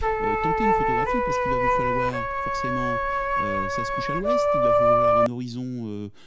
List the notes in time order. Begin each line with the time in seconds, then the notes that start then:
0.01 A4
1.05 B4
2.11 C#5
4.22 D5